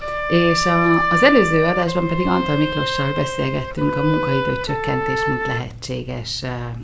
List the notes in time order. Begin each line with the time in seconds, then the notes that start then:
0.00 D5
1.86 C5
3.77 B4
4.67 A4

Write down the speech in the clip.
és a, az előző adásban pedig Antal Miklossal beszélgettünk a munkaidő csökkentés, mint lehetséges